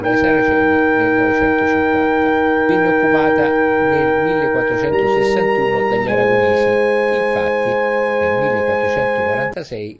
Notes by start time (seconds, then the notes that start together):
0.00 D#4 A#4 G5
4.90 G3 A#5
6.06 G#3 C5 G#5